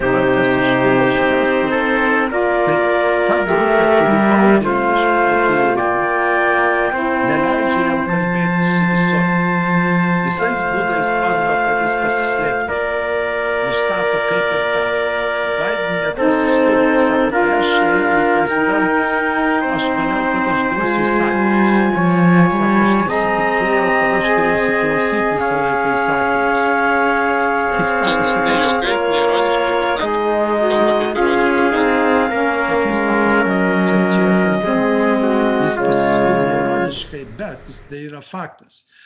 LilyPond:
<<
  \new Staff \with { instrumentName = "clarinet" } { \time 4/4 \tempo 4 = 52 c''2 d''4 e''4 | f''4 g''2 a''4~ | a''4 f''2 d''4~ | d''2 c''4 f''4 |
g''2 gis''2 | ais''4 gis''4 f''2~ | f''4 cis''4 dis''4 f''4~ | f''4 dis''2 cis''4 | }
  \new Staff \with { instrumentName = "trumpet" } { \time 4/4 g'4. a'8 ais'2 | c''4 d''4 c''2~ | c''2. ais'4~ | ais'2 a'4 ais'4~ |
ais'4 c''2 cis''4 | dis''2 cis''2~ | cis''4 f'4 dis'4 gis'4 | ais'2 gis'8 fis'8 f'4 | }
  \new Staff \with { instrumentName = "saxophone" } { \time 4/4 dis'2 f'4 g'4 | f'2 e'4 f'4~ | f'1~ | f'2 dis'4 f'4 |
dis'2 f'2 | gis'8 g'8 gis'2.~ | gis'4 ais'4 gis'8 fis'8 f'8 dis'8 | cis'2 c'4 gis4 | }
  \new Staff \with { instrumentName = "cello" } { \time 4/4 c4 c'4 ais4 a8 g8 | a4 ais4 c'4 f4~ | f4 a2 ais4~ | ais2 c'4 d'4 |
dis'4 c'4 gis8 g8 f8 g8 | c'2 cis'2 | c'4 ais4 gis4 cis'8 c'8 | ais8 gis8 fis4 gis4 cis4 | }
>>